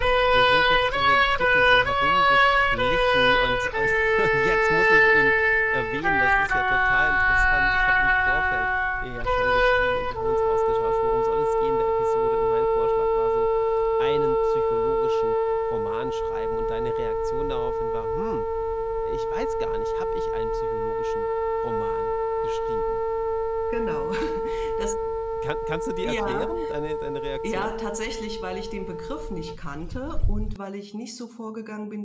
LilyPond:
\new Staff \with { instrumentName = "oboe" } { \time 4/4 \tempo 4 = 65 b'4 cis''8 b'8 cis''4 b'4 | a'2~ a'8 g'8 fis'4~ | fis'2 b'4 a'4~ | a'1~ |
a'1~ | a'1~ | a'1~ | a'1 | }